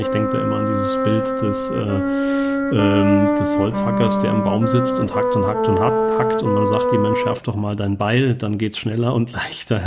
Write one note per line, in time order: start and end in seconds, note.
0.00 1.85 C4
1.85 2.75 C#4
2.75 3.68 D4
3.72 4.59 G3
4.59 5.05 C4
5.11 5.51 B3
5.51 6.42 A3
6.42 7.35 B3